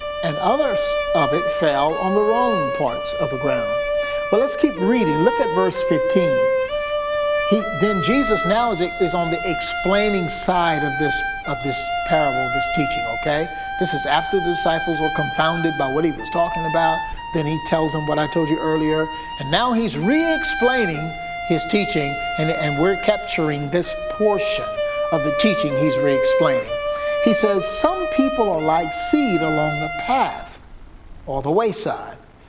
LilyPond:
\new Staff \with { instrumentName = "violin" } { \time 4/4 \tempo 4 = 63 d''2 cis''4 d''4~ | d''4 ais'4 c''4 d''4 | e''4 f''2 g''4 | f''2 g''2~ |
g''4 a''4 ais''2~ | ais''4 g''4 f''2~ | f''4 dis''4 d''4 c''4 | d''4 dis''4 f''2 | }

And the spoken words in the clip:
and others of it fell on the wrong parts of the ground. Well, let's keep reading. Look at verse 15. He, then Jesus now is, is on the explaining side of this, of this parable, this teaching, okay? This is after the disciples were confounded by what he was talking about. Then he tells them what I told you earlier. And now he's re explaining his teaching, and, and we're capturing this portion of the teaching he's re explaining. He says, Some people are like seed along the path or the wayside.